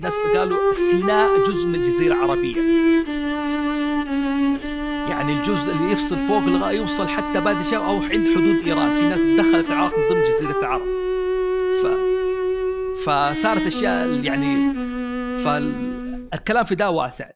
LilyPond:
\new Staff \with { instrumentName = "viola" } { \time 4/4 \tempo 4 = 118 gis'4 g'8 f'8 g'4 f'4~ | f'4 e'4 d'2 | cis'4 d'2. | cis'4 d'2. |
e'4 d'4 e'4 d'8 a'8~ | a'8 g'8 fis'2.~ | fis'2 dis'4 b4 | cis'4 b2. | }